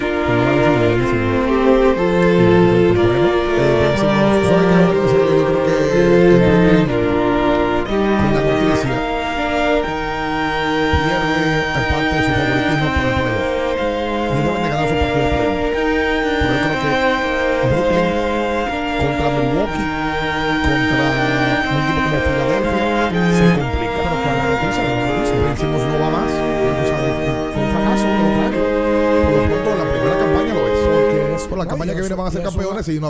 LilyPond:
<<
  \new Staff \with { instrumentName = "violin" } { \time 4/4 \tempo 4 = 61 ais'4 c''2 d''4~ | d''4 c''2 ais'4 | dis''4 f''4 g''2~ | g''2 f''2 |
g''2 f''2 | g''2. f''8 g''16 gis''16 | f''2 dis''2~ | dis''4 c''4 cis''4 c''4 | }
  \new Staff \with { instrumentName = "violin" } { \time 4/4 f'4. g'8 a'4 ais'4~ | ais'2 a'4 f'4 | g'4 ais'2.~ | ais'4 c''2 ais'4~ |
ais'4 c''2 ais'4~ | ais'2 c''4. gis'8 | ais'4. gis'8 g'2 | ais'4 gis'4. g'8 gis'4 | }
  \new Staff \with { instrumentName = "viola" } { \time 4/4 d'4 c'4 f'2 | g'2 f'8 dis'8 d'4 | dis'4. d'8 dis'2~ | dis'2. d'4 |
dis'2. d'4 | dis'1~ | dis'8 c'8 d'4 ais2 | dis'1 | }
  \new Staff \with { instrumentName = "cello" } { \time 4/4 ais4 a4 f4 ais8 a8 | g8 f8 dis4 f4 ais,4 | g8 dis8 ais4 dis2 | dis'8 d'8 c'8 ais8 gis4 ais4 |
dis'8 d'8 c'8 ais8 gis4 ais4 | dis4 dis'8 d'8 c'8 ais8 gis8 f8 | ais4 ais,4 dis2 | g4 gis4 dis4 gis4 | }
>>